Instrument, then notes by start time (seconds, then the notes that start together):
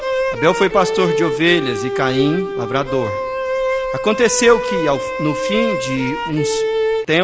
violin
0.00 C5
0.34 A#4
0.70 A4
1.44 G4
2.85 C5
4.24 B4
4.93 C5
5.97 A#4
6.36 A4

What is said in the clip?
Abel foi pastor de ovelhas e Caim, lavrador. Aconteceu que, no fim de uns